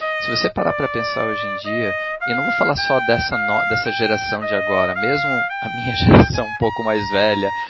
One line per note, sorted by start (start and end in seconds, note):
0.00 0.54 D#5
0.56 1.63 D5
1.63 2.18 D#5
2.20 2.75 F5
2.76 3.31 G5
3.31 3.85 F5
3.85 4.40 G5
4.41 4.95 D#5
4.95 5.49 F5
5.49 6.32 G5
6.33 6.60 G#5
6.61 7.67 A#5